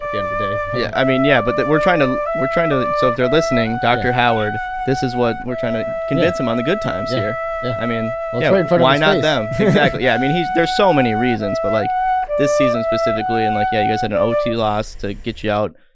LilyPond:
\new Staff \with { instrumentName = "flute" } { \time 4/4 \tempo 4 = 132 d''2 e''4 d''4~ | d''4 e''4 d''4 e''4 | fis''1 | e''1~ |
e''1~ | e''2 fis''2~ | fis''4 e''4 fis''4 d''4 | e''4 fis''2 d''4 | }